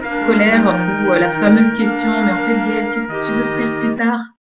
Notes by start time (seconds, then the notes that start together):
0.00 A#3 D4 A#4 F5
0.21 G#3
0.46 G3 D#4 G5
0.68 F3
0.91 D#3
1.75 A#3 D4 F5
3.08 D#3 G4 D#5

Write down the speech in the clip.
scolaire où euh, la fameuse question, mais en fait, Gaëlle, qu'est-ce que tu veux faire plus tard?